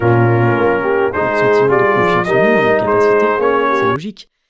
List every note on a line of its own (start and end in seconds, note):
0.00 0.56 A#2
0.00 1.13 C#4
0.00 0.82 F4
0.00 1.12 A#4
0.56 1.12 A#3
0.82 1.10 G4
1.11 1.69 G#3
1.11 1.68 D#4
1.11 2.24 G#4
1.11 1.69 C5
1.68 1.97 G3
1.68 2.25 F4
1.68 2.24 D5
1.99 2.27 F3
2.24 2.83 G3
2.24 3.40 D#4
2.24 2.83 A#4
2.24 2.81 D#5
2.83 3.38 G#3
2.83 3.68 G#4
2.83 3.40 C5
3.38 3.95 A#3
3.38 3.96 C#4
3.38 3.96 C#5
3.68 3.96 G4